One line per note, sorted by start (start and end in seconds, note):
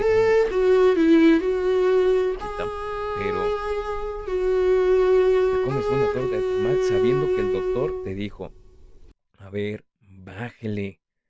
0.00 0.48 A4
0.50 0.95 F#4
0.95 1.40 E4
1.40 2.35 F#4
2.40 4.27 G#4
4.27 5.69 F#4
5.69 6.17 G#4
6.19 8.09 F#4